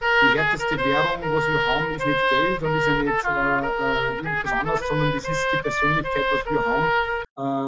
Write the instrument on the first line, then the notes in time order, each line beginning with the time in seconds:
oboe
0.01 A#4
0.36 G#4
0.59 A#4
0.77 C5
1.21 A#4
1.99 C5
2.63 A#4
3.06 A4
3.23 F4
3.61 A#4
4.24 G#4
4.44 G4
4.64 A4
4.80 B4
5.23 C5
5.63 D5
6.03 C5
6.45 A#4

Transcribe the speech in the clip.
Die härteste Währung, was wir haben, ist nicht Geld und ist ja nicht äh, äh irgendwas anderes, sondern das ist die Persönlichkeit, was wir haben. Äh,